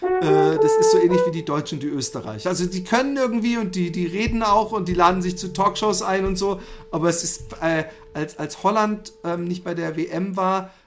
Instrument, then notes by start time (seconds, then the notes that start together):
horn
0.02 F#4
0.26 G4
0.56 A4
1.09 B4
1.35 A4